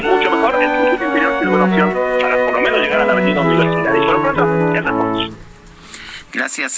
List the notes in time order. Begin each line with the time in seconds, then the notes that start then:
0.00 D4 F#4 A4 F#5
0.26 C#4 E4
0.48 B3 D4 B4 G5
0.97 A#3 C#4 C#5 F#5
1.42 F#3 F#4 B4
1.69 A#4 E5
1.92 B3 B4 D#5
2.65 A3
2.90 G#3 B3 E5
3.12 F#3
3.36 E3 E4 G#4
3.64 D5
3.86 C#3 A4 C#5
4.09 D3
4.33 E3 D4 G#4 B4
4.45 C#4
4.57 D4
4.80 A2 C#4 E4 A4